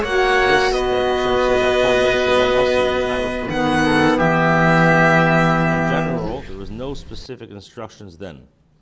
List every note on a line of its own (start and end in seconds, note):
0.00 0.71 A#3
0.00 3.48 F#4
0.00 0.69 C#5
0.00 0.71 F#5
0.71 3.47 B3
0.71 3.84 B4
0.71 3.47 D#5
3.48 4.18 D#3
3.48 6.24 B3
3.48 4.18 F#5
3.85 4.17 A4
4.17 6.26 E3
4.17 6.24 G4
4.17 6.25 E5